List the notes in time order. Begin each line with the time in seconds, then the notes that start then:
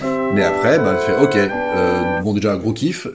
0.00 C4 G4 E5
0.36 B3 D4
0.72 A3 E4 C5 F#5
1.48 B3 D4 B4 G5